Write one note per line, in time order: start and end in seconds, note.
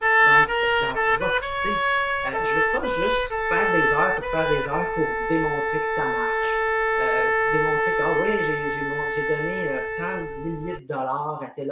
0.01 0.47 A4
0.47 0.94 A#4
0.94 1.18 A4
1.20 1.41 B4
1.41 2.32 C#5
2.32 2.79 A4
2.82 3.29 B4
3.30 4.21 A4
4.21 4.68 B4
4.70 10.79 A4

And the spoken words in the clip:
donc d'en profiter. Euh, je ne veux pas juste faire des heures pour faire des heures pour démontrer que ça marche. Euh, démontrer que, ah ouais, j'ai donné euh, tant de milliers de dollars à tel